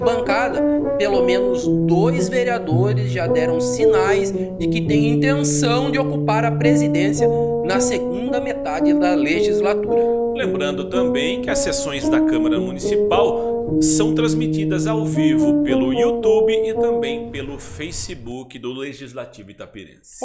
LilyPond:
\new Staff \with { instrumentName = "tuba" } { \time 4/4 \tempo 4 = 111 b8 cis'8 d'8 cis'8 b4 e4 | fis4 b,4 b4 a8 g8 | fis8 e8 d2.~ | d16 d'4 ais4 b4 cis'8.~ |
cis'16 d'4 gis4 ais4 fis8.~ | fis16 b4 cis'4 dis'4 fis8 gis16~ | gis16 ais4 dis2~ dis8. | dis'8 d'8 c'8 ais8 a4 ais4 | }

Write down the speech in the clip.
bancada, pelo menos dois vereadores já deram sinais de que têm intenção de ocupar a presidência na segunda metade da legislatura. Lembrando também que as sessões da Câmara Municipal são transmitidas ao vivo pelo YouTube e também pelo Facebook do Legislativo Itapirense.